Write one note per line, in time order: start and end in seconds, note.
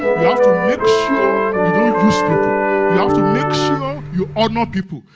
0.00 0.77 G#3
0.00 0.77 B3
0.00 0.76 B4
0.00 0.38 E5
0.38 0.76 D5
0.77 1.17 A3
0.77 1.53 E4
0.77 2.67 A4
0.77 1.52 C5
1.17 1.54 G3
1.52 2.29 F#3
1.52 3.81 D4
1.52 1.90 D5
1.94 2.29 C5
2.29 3.05 G3
2.29 3.05 B4
2.67 3.43 G4
3.07 3.83 D3
3.07 3.83 A4
3.43 3.81 F#4